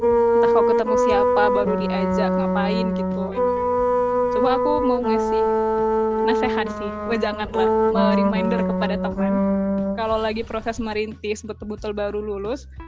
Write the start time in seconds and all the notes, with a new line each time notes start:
0.00 A#3
0.84 B3
1.64 F#3
3.33 B3
5.02 A3
6.63 G#3
7.52 A3
7.92 G3
8.33 F#3
9.14 G3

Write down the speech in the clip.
Entah kau ketemu siapa baru diajak ngapain gitu. Coba aku mau ngasih nasehat sih. Wah janganlah. Reminder kepada teman. Kalau lagi proses merintis betul-betul baru lulus